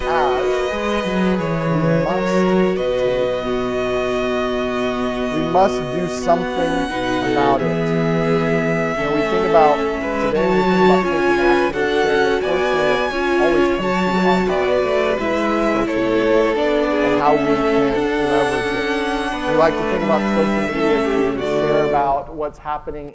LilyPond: <<
  \new Staff \with { instrumentName = "violin" } { \time 4/4 \tempo 4 = 87 dis''2 cis''2 | dis''1~ | dis''4 fis''2 e''4~ | e''2. a''4 |
gis''4 fis''4 gis''2 | a''4 d''4 e''4 cis''4 | d''4 e''4 fis''2~ | fis''4 e''2 d''4 | }
  \new Staff \with { instrumentName = "violin" } { \time 4/4 b'2. ais'4 | b'4 fis'2.~ | fis'2 b'8 a'8 gis'4~ | gis'4 a'4. b'8 cis''4~ |
cis''8 b'8 a'4 d''4 cis''4~ | cis''4 b'2 a'4~ | a'8 gis'8 a'2. | b'2 a'8 g'8 fis'4 | }
  \new Staff \with { instrumentName = "viola" } { \time 4/4 fis'4 gis'2 fis'4~ | fis'4 b2.~ | b4. cis'8 dis'4 b4~ | b4 cis'2 fis'4 |
f'4 fis'2 f'4 | fis'2 e'2 | d'4 cis'4 d'2~ | d'2 cis'4 a4 | }
  \new Staff \with { instrumentName = "cello" } { \time 4/4 b8 ais8 gis8 fis8 e4 fis4 | b,1~ | b,4 b4 b,4 e4~ | e4 a4. gis8 fis4 |
cis'4 d'8 cis'8 b4 cis'4 | fis4 b8 a8 gis4 a4 | b4 a4 d'4 cis'4 | b8 a8 g4 a4 d4 | }
>>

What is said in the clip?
has, we must take action. We must do something about it. You know, we think about today and we think about taking action and sharing, the first thing that always comes to our minds is social media and how we can leverage it. We like to think about social media to share about what's happening